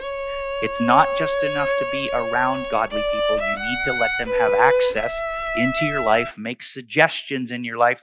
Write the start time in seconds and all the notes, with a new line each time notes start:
0.00 C#5
2.90 D5
3.40 E5
3.56 F#5
4.26 B4
4.96 E5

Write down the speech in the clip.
It's not just enough to be around godly people. You need to let them have access into your life, make suggestions in your life